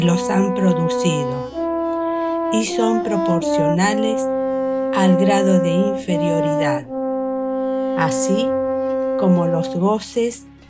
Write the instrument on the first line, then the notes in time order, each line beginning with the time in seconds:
horn
0.00 B3
1.52 E4
2.67 F4
3.04 E4
3.40 D4
3.80 C4
6.07 D4
6.83 C4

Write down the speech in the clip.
los han producido y son proporcionales al grado de inferioridad, así como los goces